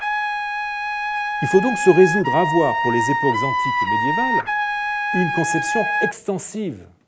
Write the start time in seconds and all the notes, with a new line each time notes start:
0.00 G#5
2.23 A#5
3.33 B5
3.86 A#5
4.46 G#5